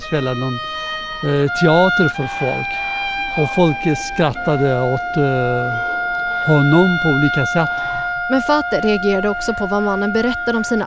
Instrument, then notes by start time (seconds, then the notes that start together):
oboe
0.01 D#5
1.46 F5
2.13 G5
4.34 F5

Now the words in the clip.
spelar någon eh, teater för folk. Och folk skrattade åt eh, honom på olika sätt. Men Fateh reagerade också på vad mannen berättade om sina